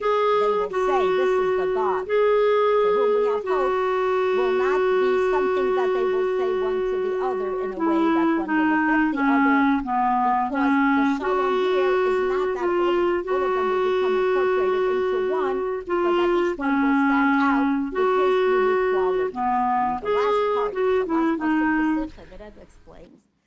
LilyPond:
\new Staff \with { instrumentName = "clarinet" } { \time 4/4 \tempo 4 = 87 gis'4 fis'2 gis'4~ | gis'4 fis'2.~ | fis'2.~ fis'16 e'8.~ | e'16 dis'4 cis'4 b4 cis'8.~ |
cis'16 fis'2 f'4 fis'8.~ | fis'2. f'4 | cis'2 fis'2 | b4 gis'4 fis'8 e'8 dis'4 | }